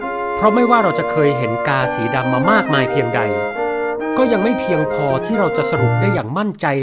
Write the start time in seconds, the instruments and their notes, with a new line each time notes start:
0.00 tuba C#4, trombone F4, horn G#4, trumpet F5
0.89 tuba A#3, horn D5
1.78 tuba B3, trombone D4, trumpet G5
2.21 tuba C4, trombone D#4, horn C5
2.41 trombone D4, trumpet F5
2.66 trombone D#4, horn G4, trumpet D#5
2.87 tuba A#3, trumpet F5
3.09 tuba G#3, horn C5
3.55 tuba A#3, trombone D4, horn A#4
3.97 tuba D#4, trombone D#4, trumpet G5
4.22 tuba D4
4.41 tuba C4, horn C5
4.68 tuba A#3
4.84 tuba G#3, trumpet F5
5.07 tuba F3, horn G#4, trumpet G5
5.20 trumpet G#5
5.30 tuba A#3, horn A#4, trumpet F5
5.50 trombone C4
5.75 tuba A#2, trombone D4
5.97 horn G#4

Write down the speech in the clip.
เพราะไม่ว่าเราจะเคยเห็นกาสีดำมามากมายเพียงใดก็ยังไม่เพียงพอที่เราจะสรุปได้อย่างมั่นใจ